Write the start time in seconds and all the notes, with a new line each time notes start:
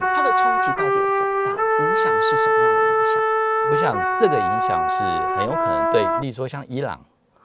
0.00 F#4
0.77 G4
1.57 A4
3.92 F#4
5.48 E4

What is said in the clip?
它的冲击到底有多大？影响是什么样的影响？我想这个影响是很有可能对，例如说像伊朗，